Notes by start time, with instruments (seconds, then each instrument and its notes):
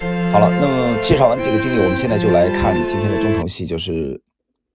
0.00 cello F3, viola A4, violin C5 F5
0.68 cello A3
1.37 cello C4, viola E4, violin G5
2.06 cello F3, viola F4, violin A5
2.41 cello G3
2.78 cello A3
3.07 viola E4